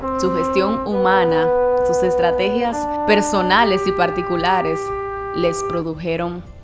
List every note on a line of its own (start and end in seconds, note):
0.00 0.90 C4
0.90 2.69 B3
2.71 3.57 D4
3.57 5.81 G4